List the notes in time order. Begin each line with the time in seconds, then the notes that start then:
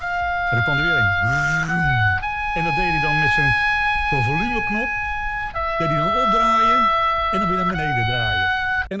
0.00 F5
1.67 F#5
2.21 G#5
5.54 E5
7.73 F#5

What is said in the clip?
dan kwam er weer een. En dat deed hij dan met zo'n zo'n volumeknop. Deed hij dan opdraaien en dan weer naar beneden draaien. En